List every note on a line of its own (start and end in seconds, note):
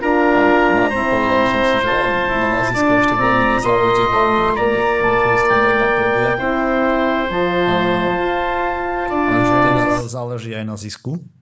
0.00 0.93 D4
0.00 0.91 F4
0.00 0.89 A#4
0.00 1.83 A#5
0.89 1.82 C4
0.89 1.82 E4
0.89 2.71 C5
1.82 2.28 F4
1.82 6.37 F4
1.82 3.20 A5
2.28 2.73 E4
2.73 3.17 D4
2.73 3.61 D5
3.17 3.62 C4
3.17 3.64 A#5
3.61 4.09 A#3
3.61 4.52 D#5
3.61 4.55 C6
4.10 4.56 A3
4.55 6.39 A#3
4.55 6.37 D5
4.55 5.01 A#5
5.01 5.47 A5
5.48 7.30 G5
6.37 7.30 C4
6.37 7.28 E4
6.37 9.09 C5
7.29 8.19 F3
7.29 10.01 F4
7.29 10.01 A5
8.19 9.09 F4
9.09 10.01 D4
9.09 10.00 D5